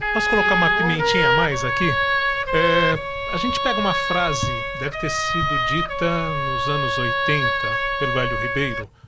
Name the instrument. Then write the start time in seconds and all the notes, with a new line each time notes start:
oboe
0.00 G#4
0.98 A#4
1.50 C#5
2.46 C5
2.95 C#5
4.92 D#5
5.88 C#5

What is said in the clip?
Posso colocar uma pimentinha a mais aqui? É, a gente pega uma frase, deve ter sido dita nos anos 80 pelo Hélio Ribeiro: